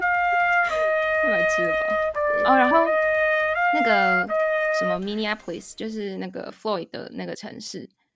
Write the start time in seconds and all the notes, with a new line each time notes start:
0.00 F5
0.70 D#5
2.14 D5
2.85 D#5
3.55 F5
4.29 D#5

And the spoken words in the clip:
太白痴了吧？哦，然后那个 什么 Minneapolis 就是那个 Floyd 的那个城市，